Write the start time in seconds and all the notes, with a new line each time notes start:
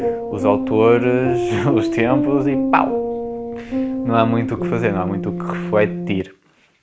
0.00 A#3
0.39 C4
1.24 F4
1.65 E4
2.08 D4
2.49 C4
2.87 A#3
3.70 C4
4.58 F3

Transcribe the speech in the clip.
os autores, os tempos e pau! Não há muito o que fazer, não há muito o que refletir.